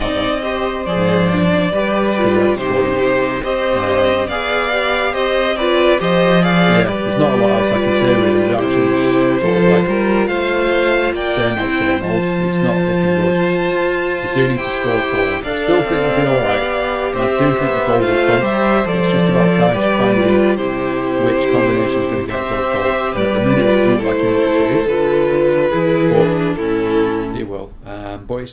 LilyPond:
<<
  \new Staff \with { instrumentName = "violin" } { \time 4/4 \tempo 4 = 70 dis''4 d''2 c''4 | dis''4 f''4 dis''8 d''8 dis''8 f''8 | d''2 c''2 | f''4 g''4 a''2~ |
a''4 g''4 f''2 | e''4 f''8 e''8 d''2 | c''2 e''4 d''4 | c''4 b'2 a'4 | }
  \new Staff \with { instrumentName = "violin" } { \time 4/4 d''8 c''4. b'4 g'4 | c''4 d''4 c''8 b'8 c''8 d''8 | b'2 g'4 a'8 ais'8 | c''4 d''8 c''2~ c''8~ |
c''2 d''2 | c''2. b'4 | g'2 c''4 b'4 | a'2 gis'4 e'4 | }
  \new Staff \with { instrumentName = "viola" } { \time 4/4 dis'8 g'8 gis'8 d'8 g'8 f'8 dis'4 | g'4 gis'8 g'4 f'8 g'8 gis'8 | g'4 f'4 e'4 f'4~ | f'4. e'8 f'2~ |
f'4 g'4 a'4 g'4~ | g'4 f'8 g'8 a'4 g'8 f'8 | e'2 g'4. f'8 | e'4 f'4 e'8 d'8 cis'4 | }
  \new Staff \with { instrumentName = "cello" } { \time 4/4 c'4 f4 g4 c4 | c'4 b4 c'4 f4 | g2 c4 f8 g8 | a4 ais8 c'8 f2 |
f'4 e'4 d'8 c'8 b4 | c'8 b8 a8 g8 f4 g4 | c2 c'4 g4 | a4 d4 e4 a,4 | }
>>